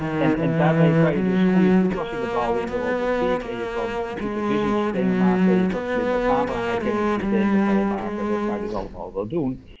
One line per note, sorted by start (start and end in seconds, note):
0.00 0.37 D#3
0.37 1.13 E3
1.14 1.90 F#3
1.94 2.68 A#3
2.68 3.41 B3
3.41 4.17 A#3
4.19 4.94 G#3
4.94 5.70 F#3
5.72 6.48 B3
6.48 6.81 A#3
6.81 7.19 G#3
7.22 7.98 G3
8.00 8.76 G#3